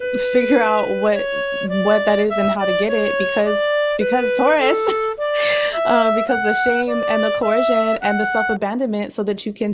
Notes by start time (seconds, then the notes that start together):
0.00 B4
1.12 C#5
1.68 D5
2.29 E5
2.57 D5
2.87 C#5
3.44 D5
3.98 B4
4.59 A4
5.17 D5
5.72 E5
6.27 F#5
6.86 D5
7.41 E5
8.00 F#5